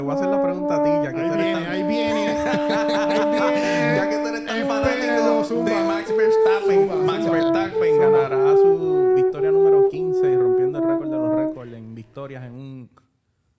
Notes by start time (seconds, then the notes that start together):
0.00 C#4
0.54 D4
1.08 E4
1.66 D4
4.54 C#4
4.96 D4
5.48 E4
6.06 A4
6.61 G4
6.90 F#4
7.13 E4
7.72 A4
8.27 G4
8.78 F#4
9.37 G4
9.93 F#4
10.73 E4
11.00 D#4